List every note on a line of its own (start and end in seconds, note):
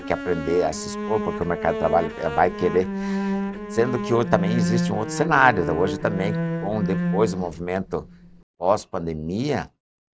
0.00 0.71 C#4
0.71 1.42 G#3
1.42 2.10 A3
2.10 2.45 A#3
2.46 2.82 G#3
2.83 3.53 G3
3.54 4.24 G#3
4.24 4.93 F3
4.93 5.29 D#3
5.29 5.99 D3
6.01 6.72 E3
6.72 7.43 F3